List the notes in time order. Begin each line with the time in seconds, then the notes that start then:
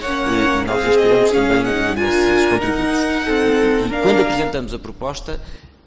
0.00 A#3 C#4 C#5 F#5
0.66 C4 G#4 F5
0.96 D#5
1.31 C#4 F5
1.64 D#4 F#5
1.96 D4 F4 A#4 G#5
2.59 D#4 F#5
3.24 C4 A4
3.88 A#3 D4 A#4 F5